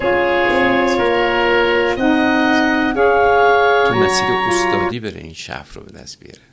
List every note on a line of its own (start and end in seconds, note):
0.00 0.49 C#4
0.00 1.98 F4
0.00 0.98 G#4
0.00 1.96 C#5
0.50 0.98 C4
0.98 1.96 A#3
0.98 1.96 A#4
1.96 2.93 C4
1.96 2.94 D#4
1.96 2.94 D#5
1.96 2.95 F#5
2.93 3.92 C#4
2.93 3.92 G#4
2.93 4.91 C#5
2.93 3.92 F5
3.92 4.91 F#3
3.92 4.41 F#4
3.92 4.90 A#5
4.43 4.92 F4